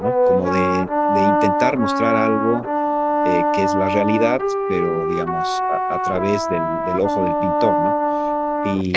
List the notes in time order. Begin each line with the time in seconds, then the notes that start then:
0.00 B3
0.42 C#4
0.86 D4
1.74 C#4
2.64 D4
4.38 G4
5.26 F#4
6.16 E4
7.01 D4